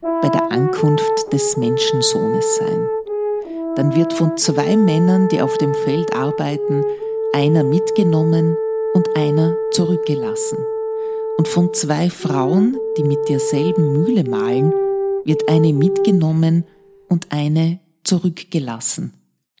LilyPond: \new Staff \with { instrumentName = "horn" } { \time 4/4 \tempo 4 = 118 e'4 fis'8 a'4 gis'8 a'4~ | a'2 gis'8. e'4~ e'16~ | e'8. a'2.~ a'16~ | a'8. gis'4 a'2~ a'16~ |
a'1~ | a'1 | fis'4 a'2. | g'2 a'4 g'4 | }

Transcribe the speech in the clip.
bei der Ankunft des Menschensohnes sein. Dann wird von zwei Männern, die auf dem Feld arbeiten, einer mitgenommen und einer zurückgelassen. Und von zwei Frauen, die mit derselben Mühle mahlen, wird eine mitgenommen und eine zurückgelassen.